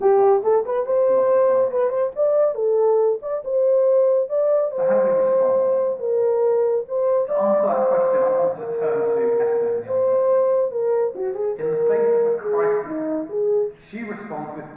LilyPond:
\new Staff \with { instrumentName = "horn" } { \time 4/4 \tempo 4 = 140 g'4 a'8 b'8 c''2 | b'8 c''8 d''4 a'4. d''8 | c''2 d''4 c''4~ | c''2 ais'2 |
c''4 d''4 c''2 | ais'2. c''4~ | c''4 ais'4 fis'8 gis'8 ais'4~ | ais'4 gis'4 dis'4 gis'4 | }